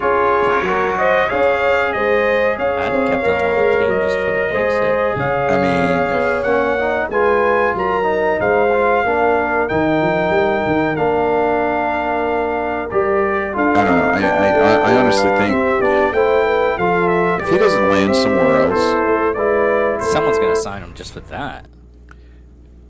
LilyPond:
<<
  \new Staff \with { instrumentName = "trumpet" } { \time 4/4 \tempo 4 = 93 cis''4. dis''8 f''4 dis''4 | f''2 dis''2 | f''2 fis''4 gis''4 | ais''4 f''2 g''4~ |
g''4 f''2. | d''4 f''4 g''4. f''8 | e''8 d''8 g''4 f''8 e''8 d''4 | e''4 c''4 d''4 c''4 | }
  \new Staff \with { instrumentName = "horn" } { \time 4/4 gis'4 ais'8 c''8 cis''4 c''4 | cis''2. c''4 | cis''2. b'4 | ais'4 c''4 ais'2~ |
ais'1~ | ais'4 a'4 d''4 b'4 | g'4 c''8 b'8 a'4 b'4 | c''4 e'4 b'4 a'4 | }
  \new Staff \with { instrumentName = "trombone" } { \time 4/4 f'4 fis'4 gis'2~ | gis'4 ais'2 gis'4~ | gis'2 cis'8 dis'8 f'4~ | f'8 dis'4 f'8 d'4 dis'4~ |
dis'4 d'2. | g'4 f'8 dis'8 d'2 | c'8 d'8 e'4 f'4 g'4~ | g'4 a'4 e'2 | }
  \new Staff \with { instrumentName = "tuba" } { \time 4/4 cis'4 fis4 cis'4 gis4 | cis'8 c'8 ais8 gis8 fis4 gis4 | cis4 cis'8 b8 ais4 gis4 | fis4 gis4 ais4 dis8 f8 |
g8 dis8 ais2. | g4 d'8 c'8 b8 a8 g4 | c'8 b8 a4 f4 g4 | c'4 b8 a8 gis4 a4 | }
>>